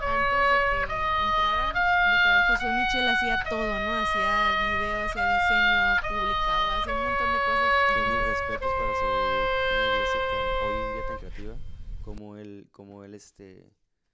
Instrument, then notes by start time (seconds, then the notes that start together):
oboe
0.00 C#5
0.88 D#5
1.74 F5
2.59 F#5
3.44 D#5
5.15 F5
6.02 D#5
6.86 C#5
8.61 C5